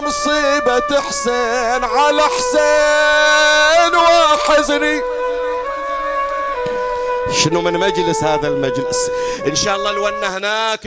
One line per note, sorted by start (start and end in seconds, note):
0.00 0.92 D5
0.92 1.86 C#5
1.87 2.78 B4
2.78 3.72 C#5
3.74 4.68 D5
4.69 5.63 B4
5.63 6.54 C#5
6.54 7.48 B4
7.49 8.43 A4
8.43 9.37 B4
9.38 10.30 C#5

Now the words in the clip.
مصيبة حسين على حسين وحزني شنو من مجلس هذا المجلس؟ إن شاء الله لو هناك